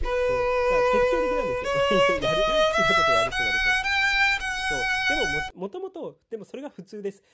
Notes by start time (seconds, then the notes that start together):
0.04 B4
1.63 C#5
2.21 D#5
2.72 E5
3.31 F#5
3.83 G5
4.40 F#5